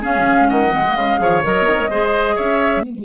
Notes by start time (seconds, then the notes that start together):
0.00 C#4 G#4 F5
0.49 D#3 D#5 F#5
0.70 G#3 C4
0.88 A#3
0.95 C#3 G#3 F5
1.17 F3 G#4 C#5
1.43 F#3 A#4 D#5
1.66 D#3
1.88 G#3 G#4 C5
2.35 C#4 C#5 E5